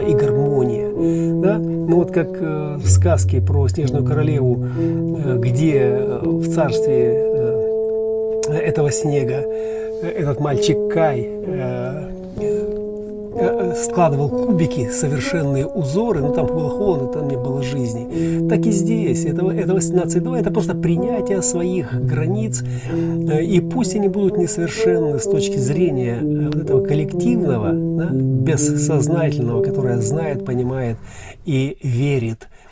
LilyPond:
\new Staff \with { instrumentName = "tuba" } { \time 4/4 \tempo 4 = 63 gis4 e4 fis4 fis,4 | b,4 e8 fis8 gis8 e8 a4~ | a2. gis4 | fis4 gis4 ais4 b4 |
cis'4 b2 e4~ | e2 b4 b,4 | e4 fis8 gis8 a8 g8 fis8 d8 | g8 f8 e8 c8 d4 g4 | }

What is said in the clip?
и гармония, да, ну, вот как в сказке про Снежную Королеву, где в царстве этого снега этот мальчик Кай э, э, складывал кубики, совершенные узоры, но там было холодно, там не было жизни. Так и здесь. Это, это 18.2, это просто принятие своих границ, э, и пусть они будут несовершенны с точки зрения вот этого коллективного, да, бессознательного, которое знает, понимает и верит,